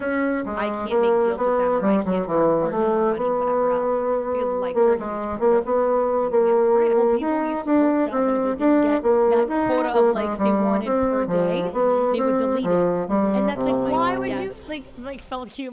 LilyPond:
\new Staff \with { instrumentName = "bassoon" } { \time 4/4 \tempo 4 = 133 cis'4 gis4 ais4 b4 | g8 fis8 e4 a4 b4~ | b2~ b8 ais8 gis4 | ais8 b4. ais2 |
dis'4 d'4 c'4 d'4 | ais4 dis'4 ais8 gis8 g4 | c'4 f4 b4 c'4 | f4 g4 c2 | }